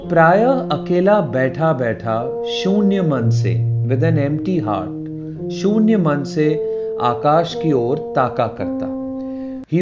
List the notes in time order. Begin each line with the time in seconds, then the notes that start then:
0.01 F3
2.16 A#3
3.19 A#2
4.27 D#3
5.37 F3
6.40 A3
7.50 A#3
8.57 C4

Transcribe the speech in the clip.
प्राय अकेला बैठा बैठा शून्य मन से विद एन एम्प्टी हार्ट शून्य मन से आकाश की ओर ताका करता। He